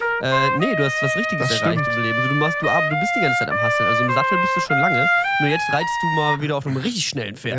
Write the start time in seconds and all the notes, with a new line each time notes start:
0.00 A#4
0.31 C5
0.59 D#5
1.75 D5
2.62 D#5
2.90 F5
3.50 D5
4.08 C5
4.69 F5
5.24 G5
5.49 G#5
5.79 A#5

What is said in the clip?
Äh, nee, du hast was Richtiges Das erreicht stimmt. im Leben. So, du, machst, du, du bist die ganze Zeit am Hasseln. Also im Sattel bist du schon lange. Nur jetzt reizt du mal wieder auf einem richtig schnellen Pferd.